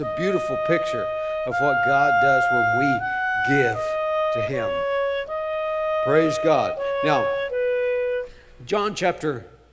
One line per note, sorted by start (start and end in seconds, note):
0.00 1.50 D#5
1.50 2.99 F5
2.99 3.74 F#5
3.74 4.49 D#5
4.51 5.26 C#5
5.27 6.76 D#5
6.76 7.50 C#5
7.50 8.25 B4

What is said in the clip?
a beautiful picture of what God does when we give to Him. Praise God. Now, John chapter